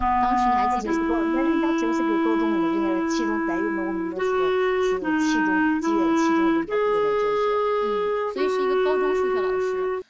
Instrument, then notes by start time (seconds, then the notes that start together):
clarinet
0.00 B3
0.84 E4
4.16 F#4
5.00 D#4
5.80 E4
6.67 G#4
8.35 F#4